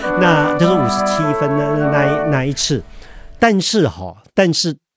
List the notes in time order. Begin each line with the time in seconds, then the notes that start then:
0.00 B3 D4 F#4 D5
0.60 G3 B3 E4
1.19 A3 C#5
1.78 D3 F#4 D5